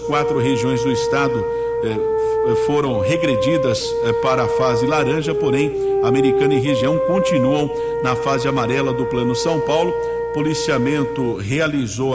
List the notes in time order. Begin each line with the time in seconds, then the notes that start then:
0.00 A#4
1.88 A4
2.85 C5
3.80 A#4
5.22 G#4
5.69 G4
6.65 C5
7.58 A#4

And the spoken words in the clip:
quatro regiões do estado eh, eh foram regredidas eh, para a fase laranja, porém, Americana e região continuam na fase amarela do Plano São Paulo. Policiamento realizou